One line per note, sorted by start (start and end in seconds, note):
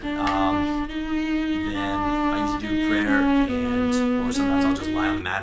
0.02 0.88 D4
0.88 1.74 D#4
1.74 2.61 D4
2.62 3.06 D#4
3.06 3.47 C#4
3.47 4.34 B3
4.34 4.77 C#4
4.80 5.21 D#4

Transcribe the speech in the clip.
Um, then I usually do a prayer and, or sometimes I'll just lie on the mat